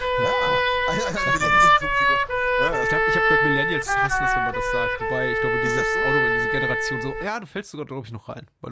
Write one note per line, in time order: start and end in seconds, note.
0.00 1.12 B4
1.15 1.38 C#5
1.39 1.80 D5
1.80 2.25 C#5
2.29 2.71 B4
2.71 3.85 A4
3.86 4.08 G4
4.08 4.52 F#4
4.52 4.98 B4
4.99 7.26 A4